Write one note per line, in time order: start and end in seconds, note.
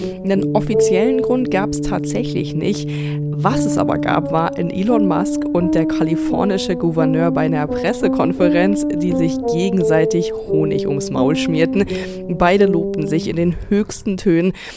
0.00 0.34 F#3
0.34 0.68 D3
0.71 1.39 A3
1.39 3.48 D3
3.50 4.20 D4
4.20 4.88 C#4
4.88 5.58 D4
5.59 6.29 D#4
6.29 6.96 B3
6.96 7.66 C4
7.68 8.00 B3
8.00 8.35 C4
8.38 9.08 D4
9.09 9.42 C4
9.42 9.77 A#3
9.77 10.47 A3
10.47 11.13 G3
11.13 11.83 C4
11.88 12.56 F#3
12.56 13.26 G3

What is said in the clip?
Einen offiziellen Grund gab es tatsächlich nicht. Was es aber gab, war in Elon Musk und der kalifornische Gouverneur bei einer Pressekonferenz, die sich gegenseitig Honig ums Maul schmierten. Beide lobten sich in den höchsten Tönen,